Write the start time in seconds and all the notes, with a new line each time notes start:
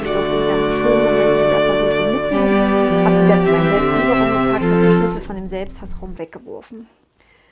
0.00 D3 A3 F#4 D5
2.30 G3 B3 G4
2.89 F3
3.43 E3 C4 E5
3.76 D3
4.03 C3
4.59 F3 F4 A4